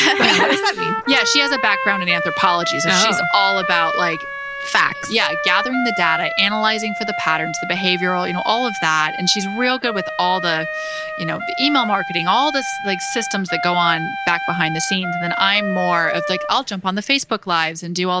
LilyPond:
\new Staff \with { instrumentName = "trumpet" } { \time 4/4 \tempo 4 = 116 g'4. a'8 ais'4 c''4 | d''4 e''4 f''4 d''4 | cis''2 d''4 f''4 | e''8 f''2~ f''8 g''4~ |
g''2. dis''4~ | dis''2 f''4 g''4~ | g''2 f''4 g''4~ | g''4 f''4 dis''4 d''4 | }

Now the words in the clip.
Yeah, what does that mean? yeah, she has a background in anthropology. So Oh. she's all about like Facts. yeah, gathering the data, analyzing for the patterns, the behavioral, you know, all of that. And she's real good with all the, you know, the email marketing, all this like systems that go on back behind the scenes. And then I'm more of like, I'll jump on the Facebook lives and do all